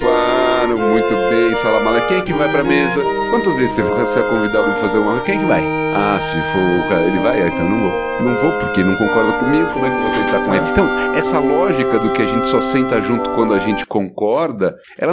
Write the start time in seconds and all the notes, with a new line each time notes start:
0.00 A#3 D4 F4 A#4
0.75 A3 F4 C5 F5
1.49 A#3 A#4 D5
1.86 G#4
2.25 D#3 G4 A#4 G5
2.61 F3 F4 G#5
2.98 G3 D#4 A#5
3.75 G#3 C5 F5
4.48 A#3 D4 A#4
5.23 D#3 D#4 G5
6.75 D#4
7.13 D4
7.48 C4 C5
7.89 A#3
8.25 G#3 F5
9.00 A#3 D4 A#4
9.40 G#4
9.73 B3 G4 G5
10.48 F5
11.24 C4 E5
11.64 C4
13.13 B3 D4
13.49 F5
13.70 G5